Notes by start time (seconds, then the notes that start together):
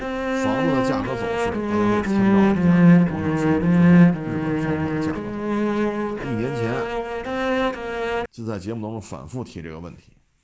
0.00 C4
1.05 A#3
1.52 G#3
2.05 G3
2.54 F3
3.09 D#3
3.61 F3
4.13 D#3
5.13 G#3
6.23 A#3
7.25 C4
7.74 A#3